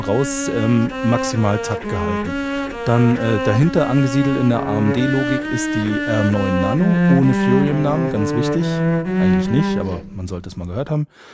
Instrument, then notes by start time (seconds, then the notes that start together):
cello
0.00 C#4
0.89 C4
1.34 A#3
1.83 G#3
2.26 C#4
2.70 A#3
3.17 C4
3.63 C#4
4.54 C#3
4.97 D4
5.42 D#4
5.88 D4
6.32 C4
6.79 F3
7.22 G3
7.69 C3
8.14 D3
8.59 E3
9.05 F#3
9.45 G3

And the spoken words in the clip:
raus ähm, maximal Takt gehalten. Dann äh, dahinter angesiedelt in der AMD-Logik ist die R9 Nano ohne Fury im Namen, ganz wichtig. Eigentlich nicht, aber man sollte es mal gehört haben.